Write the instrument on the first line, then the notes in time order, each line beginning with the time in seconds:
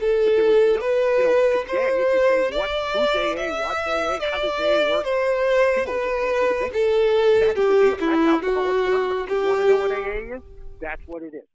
violin
0.00 A4
0.80 B4
1.67 C5
2.51 D5
3.36 E5
4.19 D5
5.04 C5
5.85 B4
6.73 A4
7.55 G4
8.00 E4
8.42 F#4
9.28 G4